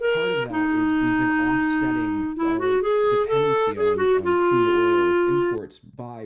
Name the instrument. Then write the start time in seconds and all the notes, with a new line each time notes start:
clarinet
0.00 A#4
0.50 D#4
2.36 E4
2.59 F#4
2.82 G#4
3.26 A4
3.75 G#4
3.96 F#4
4.22 F4